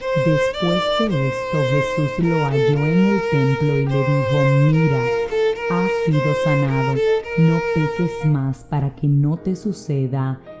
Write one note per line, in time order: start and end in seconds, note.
0.00 0.53 C5
0.53 1.09 D5
1.10 2.21 C5
2.23 2.51 A#4
2.51 2.76 A4
2.76 3.87 A#4
3.90 4.72 C5
4.72 5.28 A#4
5.30 5.55 A4
5.55 6.11 A#4
6.12 6.67 C5
6.69 6.95 A#4
6.95 7.23 A4
7.23 8.34 A#4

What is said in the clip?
después de esto Jesús lo halló en el templo y le dijo, mira, has sido sanado, no peques más para que no te suceda